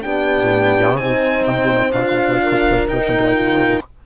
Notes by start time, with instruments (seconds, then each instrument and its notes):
0.00 cello B3, horn D4 G4, violin G5
0.96 cello C4, horn D#4 C5, violin G#5
1.45 violin G5
1.91 cello D4, horn F4, violin F5
2.42 horn A#4
2.87 cello D#4, horn D#4, violin G5
3.34 horn F4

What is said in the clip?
so ein Jahresanwohner-Parkausweis kostet vielleicht in Deutschland 30 Euro.